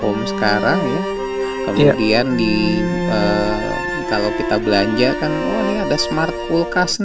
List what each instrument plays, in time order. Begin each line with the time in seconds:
0.00 cello G3, viola G4, violin D5 A#5
1.16 cello C4, violin C5
2.29 cello F3, viola F4, violin A5
3.48 cello F4
4.03 cello E4
4.62 cello D4, violin D5 A#5
5.21 cello C4
5.76 cello A#3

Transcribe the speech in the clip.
home sekarang ya. Kemudian yeah. di uh, kalau kita belanja kan, wah oh, ini ada smart kulkas